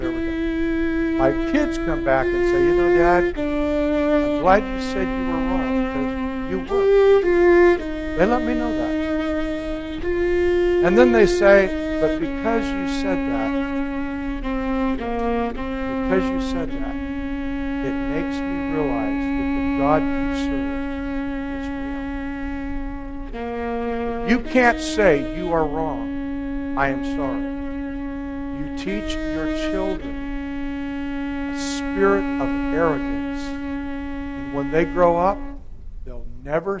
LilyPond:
\new Staff \with { instrumentName = "viola" } { \time 4/4 \tempo 4 = 54 e'2 f'4 d'4 | c'2 g'8 f'8 dis'4~ | dis'4 f'4. dis'8 cis'4~ | cis'4 c'8 ais8 c'4 cis'4~ |
cis'1~ | cis'4 ais4 dis'4 cis'4~ | cis'2 dis'4 cis'4~ | cis'1 | }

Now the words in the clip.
ever done. My kids come back and say, You know, Dad, I'm glad you said you were wrong because you were. They let me know that. And then they say, But because you said that, okay, because you said that, it makes me realize that the God you serve is real. If you can't say you are wrong, I am sorry. You teach your children a spirit of arrogance. And when they grow up, they'll never